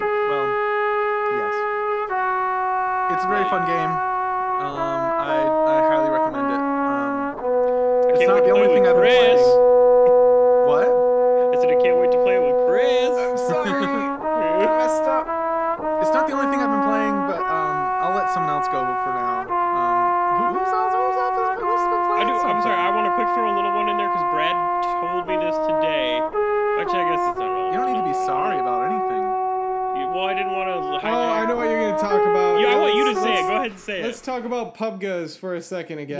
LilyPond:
\new Staff \with { instrumentName = "trombone" } { \time 4/4 \tempo 4 = 57 gis'2 fis'2~ | fis'8 e'8 dis'4 cis'4 b4~ | b1~ | b4 cis'8 dis'4 e'8 dis'8 cis'8~ |
cis'8 fis'2 f'4 fis'8~ | fis'8 f'2.~ f'8 | dis'4 gis'8 f'8 fis'2~ | fis'4. e'8 dis'8 gis'4 fis'8 | }